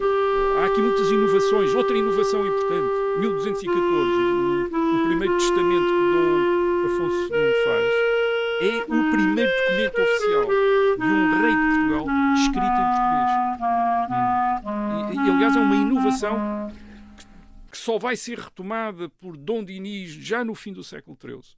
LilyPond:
\new Staff \with { instrumentName = "clarinet" } { \time 4/4 \tempo 4 = 115 g'1~ | g'2. f'4~ | f'4 e'4 f'2~ | f'2 ais'2~ |
ais'4 dis'4 c''4 ais'8 gis'8 | g'4 dis'2 cis'4 | b2 ais4 b4 | gis4 cis'4. c'8 gis4 | }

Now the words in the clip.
eh, há aqui muitas inovações, outra inovação importante 1214, o, o primeiro testamento que Dom Afonso II faz é o primeiro documento oficial de um rei de Portugal escrito em português. Hum. E, e, aliás, é uma inovação que, que só vai ser retomada por Dom Dinis já no fim do século XIII.